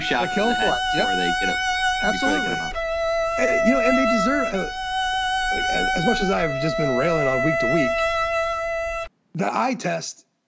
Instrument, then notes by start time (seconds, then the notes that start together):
violin
0.00 F#5
2.74 E5
4.53 F#5
6.37 E5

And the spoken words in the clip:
shots in the head twice. before yep. they get it. Absolutely. Get them uh, you know, and they deserve uh, as much as I've just been railing on week to week. The eye test